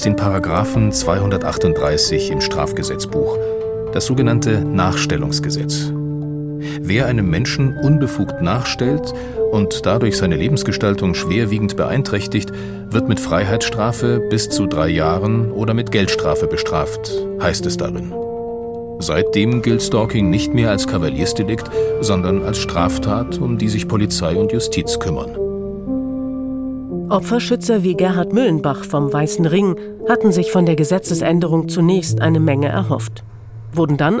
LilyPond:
\new Staff \with { instrumentName = "tuba" } { \time 4/4 \tempo 4 = 58 d'8 c'8 b8 a8 g4 a4 | d2.~ d8 d'8 | cis'8 b8 a8 g2~ g8~ | g8 c'8 ais8 gis8 d'8 g4 a8~ |
a8 g8 f8 ais4 a8 g8 d'8 | c'8 ais8 a8 g8 c'8 f4 a8 | ais8 g8 c'4 f4 g4 | gis4 a4 e4 a,4 | }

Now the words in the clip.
den Paragraphen 238 im Strafgesetzbuch, das sogenannte Nachstellungsgesetz. Wer einem Menschen unbefugt nachstellt und dadurch seine Lebensgestaltung schwerwiegend beeinträchtigt, wird mit Freiheitsstrafe bis zu drei Jahren oder mit Geldstrafe bestraft, heißt es darin. Seitdem gilt Stalking nicht mehr als Kavaliersdelikt, sondern als Straftat, um die sich Polizei und Justiz kümmern. Opferschützer wie Gerhard Müllenbach vom Weißen Ring hatten sich von der Gesetzesänderung zunächst eine Menge erhofft, wurden dann